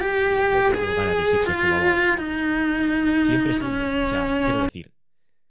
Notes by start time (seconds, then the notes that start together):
0.00 G4
0.74 G#4
1.45 F4
2.17 D#4
3.60 C#4